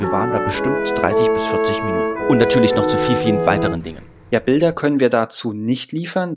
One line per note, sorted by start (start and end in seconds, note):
0.00 0.54 F#3
0.00 0.27 C#4
0.00 0.53 F#4
0.00 0.53 A4
0.27 0.54 D4
0.53 1.08 G#3
0.53 0.81 C#4
0.53 2.69 E4
0.53 1.07 B4
0.81 1.07 B3
1.07 2.15 A3
1.07 2.17 A3
1.07 2.15 C#5
2.15 2.72 G#3
2.15 3.77 B3
2.15 2.69 B4
2.69 3.23 D#3
2.69 3.23 F#4
2.69 3.24 A4
3.23 3.77 E3
3.23 3.80 E4
3.23 3.78 G#4